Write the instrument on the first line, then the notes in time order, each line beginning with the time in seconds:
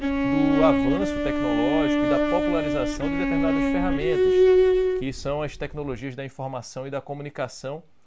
viola
0.00 C#4
0.99 D4
3.00 C#4
4.00 F#4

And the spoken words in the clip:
do avanço tecnológico e da popularização de determinadas ferramentas, que são as tecnologias da informação e da comunicação,